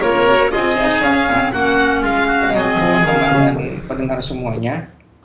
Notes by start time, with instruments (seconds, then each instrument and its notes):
0.00 double bass A#3, clarinet F4, oboe A#4, violin C#5
0.26 clarinet F#4
0.49 clarinet F4, oboe G#4, violin D#5
0.56 double bass C4
0.78 clarinet D#4
1.00 double bass C#4, clarinet C#4, violin F5
1.28 clarinet C4
1.52 double bass A#3, clarinet C#4, oboe F#4, violin F#5
2.01 double bass G#3, oboe F4, violin F5
2.27 oboe F#4
2.52 double bass F#3, clarinet C4, oboe G#4, violin D#5
2.80 double bass F3
3.04 double bass D#3, clarinet C#4, violin F5
3.31 double bass C#3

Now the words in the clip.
sebenarnya yang ingin saya sharekan ya, pada teman-teman dan pendengar semuanya.